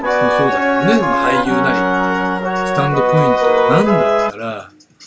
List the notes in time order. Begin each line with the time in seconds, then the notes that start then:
0.00 B3 F#4 D5 G#5
0.48 C#4 C#5
0.97 C#3 F4
1.23 B4
1.44 F#3 C#4 A#4 F#5
2.43 F#4 C#5
2.89 B3 B4 D#5
3.39 A#3
3.84 G#3 G#4 E5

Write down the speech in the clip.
もそうだけどね、まあ、俳優なりっていうスタンドポイントなんだったら、